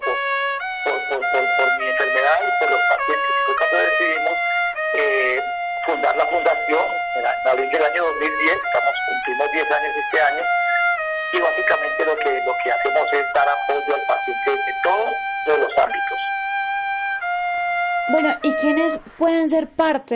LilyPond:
\new Staff \with { instrumentName = "trumpet" } { \time 4/4 \tempo 4 = 101 cis''4 fis''4 f''4 dis''4 | f''4 cis''4 dis''4 f''4 | dis''4 f''2.~ | f''4. cis''4 f''8 fis''8 gis''8~ |
gis''4 fis''8 f''4 dis''4.~ | dis''8 f''2 g''4.~ | g''2~ g''8 f''16 g''4~ g''16~ | g''4 f''2 dis''4 | }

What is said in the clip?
por, por, mi enfermedad y por los pacientes. Y fue cuando decidimos eh, fundar la fundación en, abril del año 2010, estamos cumplimos 10 años este año, y básicamente lo que lo que hacemos es dar apoyo al paciente de todos los ámbitos. Bueno, ¿y quiénes pueden ser parte